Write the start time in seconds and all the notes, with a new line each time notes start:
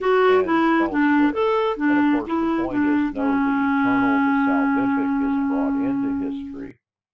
0.00 F#4
0.44 E4
0.90 D4
1.32 A4
1.76 D4
2.26 E4
2.68 D4
3.13 C#4